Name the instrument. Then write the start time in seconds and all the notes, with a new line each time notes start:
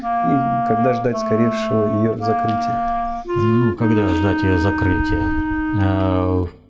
clarinet
0.00 A#3
1.10 A3
2.18 A#3
3.25 F4
3.77 D#4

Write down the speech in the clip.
и когда ждать скорейшего ее закрытия. Ну, когда ждать ее закрытия? Э,